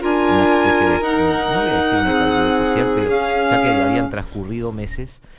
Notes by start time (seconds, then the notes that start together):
0.00 D4 F4 A#4 G#5
1.00 D#4 F#5
2.04 C4 G#4
3.07 C#4 F5